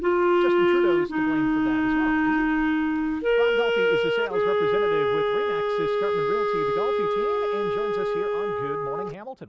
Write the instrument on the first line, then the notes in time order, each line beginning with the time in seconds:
clarinet
0.00 F4
1.08 D#4
3.21 A#4
4.30 G#4